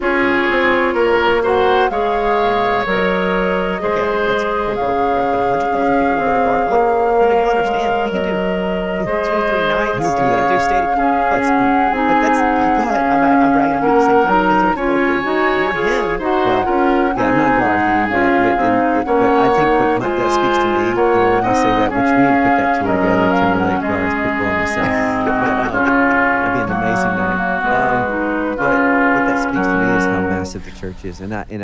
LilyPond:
<<
  \new Staff \with { instrumentName = "flute" } { \time 4/4 \tempo 4 = 63 cis''4. fis''8 f''4 dis''4~ | dis''4 f''2.~ | f''8 dis''2 f''4. | fis''8 gis''8 fis''8 f''4 fis''8 ais''8 gis''8~ |
gis''4 fis''4 gis''8 fis''8 f''4 | fis''4 gis''4 fis''4 f''4 | dis''8 f''16 fis''16 dis''2 cis''4~ | cis''4 b'2 ais'4 | }
  \new Staff \with { instrumentName = "oboe" } { \time 4/4 gis'4 ais'8 c''8 cis''2 | c''4 cis''2.~ | cis''4. c''4 cis''4 gis'8~ | gis'2~ gis'8 ais'4 cis''8~ |
cis''4 c''8 ais'8 gis'2 | cis''4 c''4 cis''8 dis''8 gis'4 | ais'4 gis'4. fis'8 f'4 | fis'2 f'4 fis'4 | }
  \new Staff \with { instrumentName = "clarinet" } { \time 4/4 f'4. fis'8 gis'4 ais'4 | gis'2.~ gis'8 ais'8~ | ais'4. gis'2 cis'8~ | cis'8 dis'4 cis'4. dis'8 f'8 |
fis'8 gis'8 fis'8 f'8 dis'4 f'8 dis'8 | cis'8 dis'8 f'4. dis'8 cis'4~ | cis'2 c'4 cis'4 | ais8 b16 ais16 b8 dis'8 cis'2 | }
  \new Staff \with { instrumentName = "bassoon" } { \time 4/4 cis'8 c'8 ais4 gis4 fis4 | gis4 cis4 cis'8 c'8 ais4 | gis8 fis4 gis4 cis4 cis'8~ | cis'8 c'4 cis'4 ais8 fis8 cis'8 |
dis'8 f'8 dis'8 cis'8 c'8 gis8 cis'8 c'8 | ais4 gis4 ais8 c'8 cis'4 | fis4 gis4 gis,4 cis4 | fis4 gis4 cis4 fis4 | }
>>